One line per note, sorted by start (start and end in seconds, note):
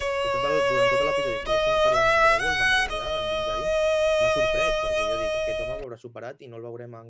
0.00 1.45 C#5
1.46 1.94 D#5
1.94 2.39 E5
2.39 2.87 F#5
2.89 5.80 D#5